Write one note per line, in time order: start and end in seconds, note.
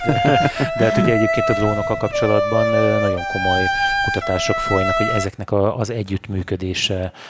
0.00 0.53 F5
0.54 2.12 E5
2.12 3.16 D5
3.16 4.21 G5
4.21 5.26 E5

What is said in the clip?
De, de hát ugye egyébként a drónokkal kapcsolatban nagyon komoly kutatások folynak, hogy ezeknek a, az együttműködése